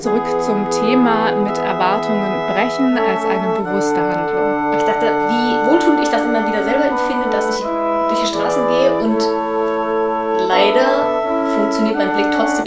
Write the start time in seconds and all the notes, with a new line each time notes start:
0.00 E3 B3 G#4
1.45 E5
2.90 A3 C#4 A4
3.60 D3 D4 F#5
5.80 D4
6.52 C#4
6.87 B3 B4
7.23 A3
7.58 G#3 E4 E5
8.30 E3 G#4 D5
9.04 A3 A4 C#5
10.49 B3 D4 E5
11.23 C#4 E4
11.92 D4 F#5
12.29 C#4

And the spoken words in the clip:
zurück zum Thema mit Erwartungen brechen als eine bewusste Handlung. Ich dachte, wie wohltuend ich das immer wieder selber empfinde, dass ich durch die Straßen gehe und leider funktioniert mein Blick trotzdem